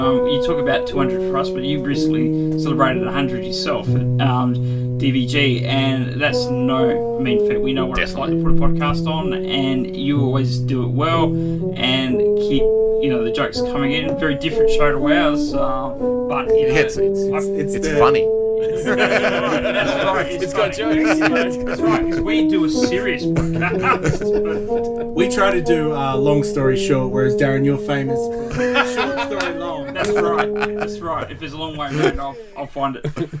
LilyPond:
\new Staff \with { instrumentName = "tuba" } { \time 4/4 \tempo 4 = 62 b4 fis4 dis4 fis4 | b,2~ b,8 b8 ais8 gis8 | fis8 e4 fis4 b,4 e8 | fis8 gis8 a4 b8 cis'8 a8 d'8 |
cis'8 b8 a8 g4 a4 b8~ | b8 cis'4 dis'8 b8 e'8 dis'8 b8 | e8 fis8 gis8 ais8 b8 ais8 gis8 g8 | gis4 ais8 b8 cis'4 gis4 | }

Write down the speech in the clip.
Um, you talk about 200 for us, but you recently celebrated 100 yourself at um, DVG, and that's no mean feat. We know what it's like to put a podcast on, and you always do it well and keep you know the jokes coming in. Very different show to ours, um, but you know, Yeah, it's, it's, it's, It's it's the- funny. That's right. It's got funny. jokes. mate. That's right, because we do a serious podcast. But We try to do uh, long story short, whereas Darren, you're famous for short story long. that's right. That's right. If there's a long way around, I'll, I'll find it.